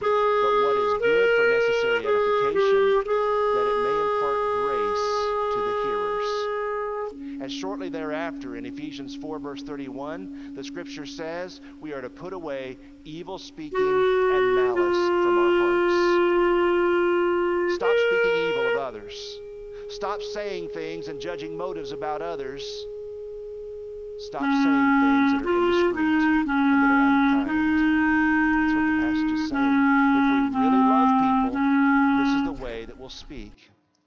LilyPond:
\new Staff \with { instrumentName = "clarinet" } { \time 4/4 \tempo 4 = 59 gis'4 ais'4 gis'8 g'8 gis'4~ | gis'2. cis'4~ | cis'1~ | cis'4. fis'4 f'4.~ |
f'4. ais'4 gis'4.~ | gis'1 | cis'4 f'8 dis'8 cis'4 dis'4~ | dis'4 cis'4 c'4 cis'4 | }